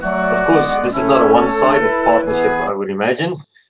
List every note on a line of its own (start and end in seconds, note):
0.00 0.47 F#3
0.00 0.45 A3
0.00 0.90 F#4
0.00 0.93 D5
0.49 0.94 G#3
0.49 0.90 B3
0.90 1.79 A3
0.90 1.57 C#4
0.90 1.34 E4
0.90 1.79 C#5
1.34 2.23 A4
1.58 1.80 D4
1.79 2.23 E4
1.79 2.27 E4
1.79 2.68 B4
2.23 2.68 E3
2.23 2.70 B3
2.23 2.70 G#4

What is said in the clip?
Of course, this is not a one-sided partnership, I would imagine.